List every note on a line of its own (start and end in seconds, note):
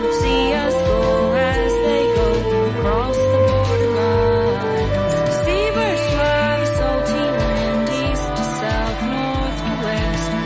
0.00 0.61 A#4
0.63 1.53 C5
1.53 2.42 A#4
2.42 2.72 A4
2.74 3.05 A#4
3.06 3.67 C5
3.67 4.59 A#4
4.59 4.88 A4
4.88 8.55 D5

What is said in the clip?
See us go as they go across the borderlines. Seabirds fly the salty wind east to south, north to west.